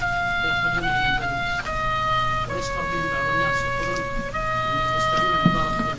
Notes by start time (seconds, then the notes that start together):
0.00 F5
0.81 F#5
1.20 F5
1.65 D#5
2.48 C#5
4.32 D#5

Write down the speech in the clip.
فيخرجون إلى البدو ويسخر بهم بعض الناس يقولون يعني يستعملون عبارة